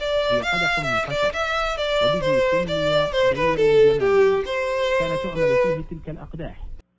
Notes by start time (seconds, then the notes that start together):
0.00 D5
0.42 F5
0.83 E5
1.10 D5
1.32 E5
1.77 D5
2.21 C5
2.68 D5
3.12 C5
3.35 B4
3.56 A4
3.99 G4
4.45 C5
5.34 B4